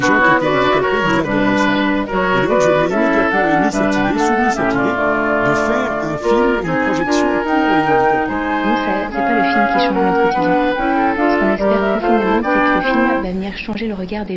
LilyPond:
<<
  \new Staff \with { instrumentName = "flute" } { \time 4/4 \tempo 4 = 145 b'8 cis''8 d''4 cis''4 b'4~ | b'4 cis''4 d''4 e''4 | fis''4 e''8 fis''16 g''16 fis''4 e''8 d''8~ | d''1 |
gis''2 g''2 | gis''2 f''2 | fis''2 g''4 f''8 e''8 | d''8 e''8 f''8 a''8 g''2 | }
  \new Staff \with { instrumentName = "oboe" } { \time 4/4 fis'4 b'4 ais'4 b'4~ | b'4 ais'4 b'4 a'4~ | a'4 b'4 a'4 g'8 f'8~ | f'2. ais'4 |
gis'4 ais'2. | c''2 gis'2 | ais'4 b'4. a'4. | ais'4 c''4 d''4 c''4 | }
  \new Staff \with { instrumentName = "clarinet" } { \time 4/4 d'8 e'8 fis'4. e'8 d'4~ | d'4 fis'2 e'4 | d'8 cis'8 d'4. b8 cis'4 | a2. f'4 |
dis'4 f'4 dis'2~ | dis'2 cis'2~ | cis'4 d'4 e'4 f'4 | g'4 f'8 e'8 d'4 e'4 | }
  \new Staff \with { instrumentName = "bassoon" } { \time 4/4 b4~ b16 cis'16 d'16 e'16 fis'8 fis8 g4~ | g4 fis4 b4 cis'4 | d'4 g4 a4 a,4 | d2. ais4 |
c'4 d'4 dis'4 dis4 | gis2 cis4 cis'8 b8 | ais4 b4 cis'4 d'4 | g4 a4 b4 c'4 | }
>>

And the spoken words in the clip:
gens qui étaient handicapés, ils adoraient ça. Et donc je lui ai immédiatement émis cette idée, soumis cette idée de faire un film, une projection pour les handicapés. Nous, ça- c'est pas le film qui change notre quotidien. Ce qu'on espère profondément, c'est que le film va venir changer le regard des